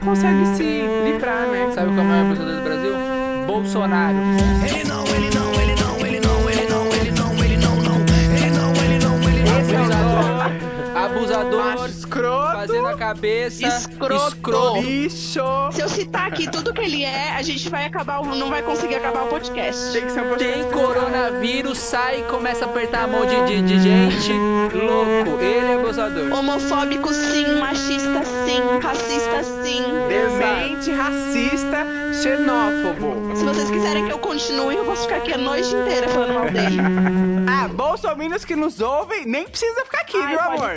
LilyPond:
\new Staff \with { instrumentName = "cello" } { \time 4/4 \tempo 4 = 51 g8 a8 b8 g8 c'4 g4 | gis4 a4 e2~ | e4 b4 e2~ | e2.~ e8 ais8~ |
ais8 b2 ais4 b8 | fis8 gis8 a8 b8 cis'4 d'8 cis'8 | b8 ais8 b4 cis'4 d'4 | gis4 ais4 b4 fis4 | }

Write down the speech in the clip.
consegue se livrar, né? Sabe qual é o maior abusador do Brasil? Bolsonaro. Ele não, ele não, ele não, ele não, ele não, ele não, ele Abusador. Macho escroto, Fazendo a cabeça. Escroto. lixo. Se eu citar aqui tudo que ele é, a gente vai acabar, o- não vai conseguir acabar o podcast. Tem que ser um podcast Tem especial. coronavírus, sai e começa a apertar a mão de, de, de gente. Louco, ele é abusador. Homofóbico sim, machista sim, racista sim. Demente, racista, xenófobo. Se vocês quiserem que eu continue, eu posso ficar aqui a noite inteira falando mal dele. Ah, bolsominions que nos ouvem, nem precisa ficar aqui, Ai, viu, pode amor?